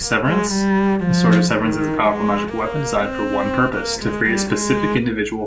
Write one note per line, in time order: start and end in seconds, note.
0.01 0.25 A#3
0.25 0.50 G#3
0.50 1.00 G3
1.00 1.50 F3
1.52 2.02 D#3
2.02 2.48 G#3
2.48 2.98 A#3
2.99 3.73 C4
3.73 3.98 A#3
4.00 4.25 G#3
4.26 4.49 G3
4.49 4.98 G#3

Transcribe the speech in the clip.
severance. The sword of severance is a powerful magical weapon designed for one purpose to free a specific individual